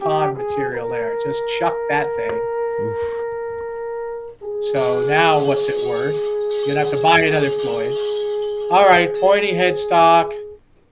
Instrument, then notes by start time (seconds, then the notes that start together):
horn
0.00 G4
0.35 G#4
0.73 A#4
4.41 G#4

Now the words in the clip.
pond material there. Just chuck that thing. Oof. So now what's it worth? You're gonna have to buy another Floyd. All right, pointy headstock